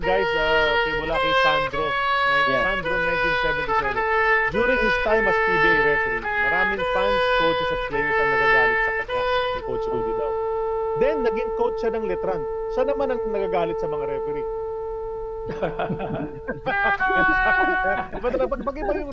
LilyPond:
\new Staff \with { instrumentName = "oboe" } { \time 4/4 \tempo 4 = 106 ais'2 c''4 cis''4~ | cis''4 b'4. a'16 gis'16 a'4 | b'4 a'2 gis'4 | b'2 a'2 |
b'4 a'2.~ | a'1~ | a'1~ | a'4. g'8 fis'2 | }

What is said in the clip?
guys uh, kay mula kay Sandro. Nin- Yeah. Sandro 1977. During his time as PBA referee, maraming fans, coaches at players ang nagagalit sa kanya. Kay Coach Rudy daw. Then, naging coach siya ng Letran. Siya naman ang nagagalit sa mga referee. Iba talaga, pag, pag iba yung